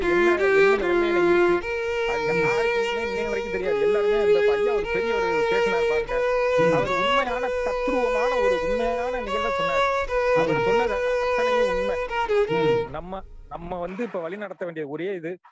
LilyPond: \new Staff \with { instrumentName = "violin" } { \time 4/4 \tempo 4 = 149 f'4 g'4 f'2 | ais'1~ | ais'4 gis'2. | ais'2. b'4~ |
b'4 cis''4 b'2~ | b'2. cis''4~ | cis''4 b'4 ais'4 b'4~ | b'2 ais'8 gis'8 ais'4 | }